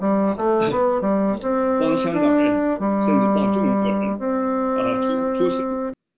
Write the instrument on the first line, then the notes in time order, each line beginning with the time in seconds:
bassoon
0.00 G3
0.37 A3
0.70 B3
1.01 G3
1.42 C4
2.12 D4
2.79 G3
4.18 C4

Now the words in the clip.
啊，嗯，帮香港人，甚至帮中国人啊出出声